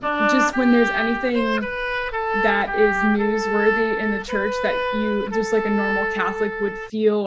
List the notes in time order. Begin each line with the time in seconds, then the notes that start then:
0.02 D4
0.52 G4
1.34 C5
1.61 B4
2.12 A4
2.66 G4
3.18 A4
4.28 B4
5.30 A4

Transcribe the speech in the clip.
just when there's anything that is newsworthy in the church that you just like a normal Catholic would feel